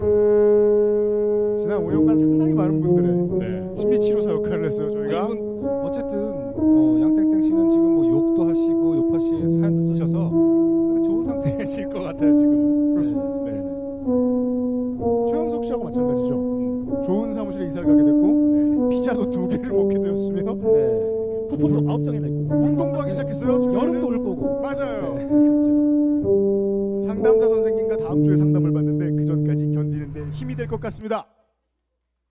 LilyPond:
\new Staff \with { instrumentName = "tuba" } { \time 4/4 \tempo 4 = 64 gis2 dis4 f8 fis8 | gis2 cis'4 dis'4 | e'2 e4 e'4 | cis'4 d'4 cis'4 b4 |
ais4 b4 cis'4 d'4 | b4 g4 a4 d4 | d'16 cis'8. b4 cis'4 d'4 | g4 a4 d2 | }